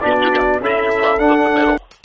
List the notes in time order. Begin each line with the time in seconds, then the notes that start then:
0.00 B3 D4 F#4 D5
0.59 C#4 E4 A4 E5
1.18 D4 F#5